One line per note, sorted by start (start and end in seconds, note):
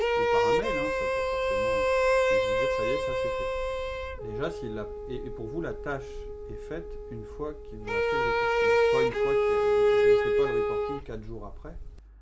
0.00 0.62 A#4
0.62 4.18 C5
4.18 7.87 G#4
7.87 9.11 A#4
9.13 10.99 G#4